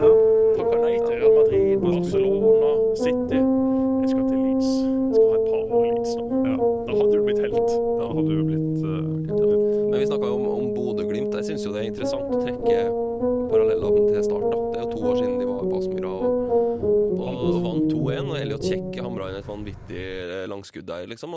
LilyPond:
\new Staff \with { instrumentName = "tuba" } { \time 4/4 \tempo 4 = 100 a4 ais4 a8 g8 f8 g8 | a4 b8 c'2~ c'8~ | c'8 a4 ais4 c'8 ais8 gis8~ | gis8 ais4 dis2 gis8~ |
gis1 | cis'8 b8 ais4 b8 a8 gis4 | ais4 b4 fis4 b8 ais8 | gis8 fis8 f8 dis8 cis4 fis4 | }